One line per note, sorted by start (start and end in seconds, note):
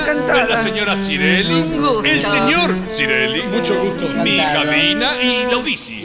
0.00 0.56 B3
0.56 0.85 A3
0.86 1.13 G3
1.13 1.42 F#3
1.42 1.70 E3
1.71 1.98 D3
1.98 2.25 C#3
2.25 2.53 D3
2.55 2.83 F#3
2.84 3.39 A3
3.39 3.95 B3
3.96 4.51 C#4
4.51 5.07 D4
5.07 5.63 B3